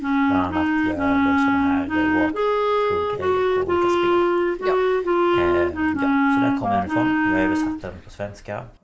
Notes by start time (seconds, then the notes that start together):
0.00 C#4
0.49 D#4
0.95 C#4
1.86 D#4
2.32 G#4
3.18 F#4
3.66 F4
4.58 F#4
5.03 F4
5.72 D#4
5.94 C#4
6.60 A#3
6.86 D#4